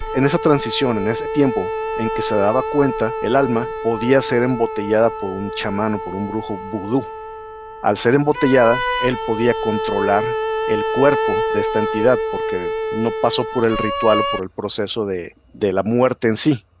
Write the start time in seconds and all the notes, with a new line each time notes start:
0.00 A4
8.34 B4
9.11 A4
13.70 C#5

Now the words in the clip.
En esa transición, en ese tiempo en que se daba cuenta, el alma podía ser embotellada por un chamán o por un brujo vudú. Al ser embotellada, él podía controlar el cuerpo de esta entidad, porque no pasó por el ritual o por el proceso de, la muerte en sí.